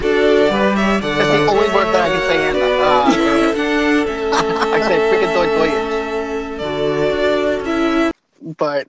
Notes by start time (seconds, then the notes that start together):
0.00 D4 F#4 A4 D5
0.49 G3 G4 B4
0.75 C#5 E5
1.01 D3 A4 D5 F#5
1.52 A3 C#5 E5
2.04 A#3 F#4 F#5
2.52 B3 B4 D5
3.03 C#4 E4 A4 E5
3.54 D4 F#5
4.06 A3 C#4 E5
6.58 D3 D5
6.64 F#4
7.10 D4
7.60 C#4 E4 E5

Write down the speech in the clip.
Yep. That's the only word that I can say in uh, German. I say freaking Deu- Deutsch. But,